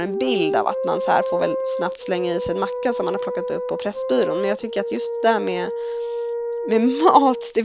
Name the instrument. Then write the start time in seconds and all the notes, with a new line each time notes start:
horn
0.00 G4
0.65 C5
1.99 B4
3.92 C5
4.60 A#4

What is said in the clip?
en bild av att man så här får väl snabbt slänga i sig en macka som man har plockat upp på Pressbyrån. Men jag tycker att just det där med, med mat, det